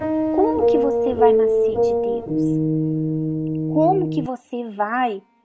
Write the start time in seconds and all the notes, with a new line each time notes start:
0.00 D#4
0.58 A#3
1.16 A3
1.74 A#3
2.26 D#3